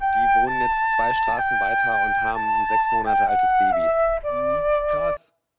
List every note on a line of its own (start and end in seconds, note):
0.00 0.46 G5
0.46 1.38 A5
1.38 2.32 G5
2.34 3.05 A5
3.05 3.27 G5
3.27 3.72 F#5
3.72 4.19 E5
4.23 5.17 D5